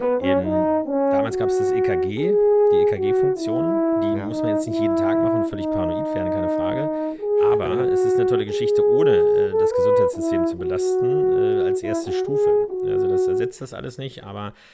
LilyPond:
\new Staff \with { instrumentName = "horn" } { \time 4/4 \tempo 4 = 142 b8 cis'8 dis'4 cis'4 fis'4~ | fis'4 gis'2 fis'4 | e'2 dis'4 e'4~ | e'4 dis'2.~ |
dis'4 gis'4 fis'2 | gis'2~ gis'8 a'8 b'4 | e'4 fis'2. | e'8 fis'8 gis'4 fis'2 | }